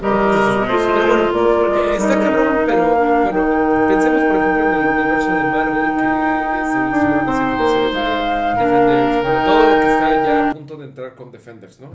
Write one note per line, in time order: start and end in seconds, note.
0.00 0.67 G3
0.00 0.66 G4
0.00 0.67 A#4
0.00 1.33 D#5
0.67 1.32 A3
0.67 1.96 F4
0.67 1.33 C5
1.32 1.65 A#3
1.32 7.26 A#4
1.32 1.99 D5
1.68 1.97 G#3
1.96 2.30 G3
1.96 2.95 D#4
1.96 2.66 D#5
2.33 2.66 D#3
2.66 3.30 A#3
2.66 3.30 F5
2.96 3.29 D4
3.29 5.94 D#3
3.29 8.56 D#4
3.29 7.92 G5
5.95 6.91 D#4
6.91 7.24 D4
7.25 7.57 C4
7.25 8.55 C5
7.57 7.90 A#3
7.92 8.57 G#3
7.92 9.22 F5
8.55 9.23 A#3
8.55 9.24 D4
8.55 10.52 A#4
9.22 10.52 D#3
9.22 10.23 D#4
9.22 10.52 G5
10.23 10.52 D4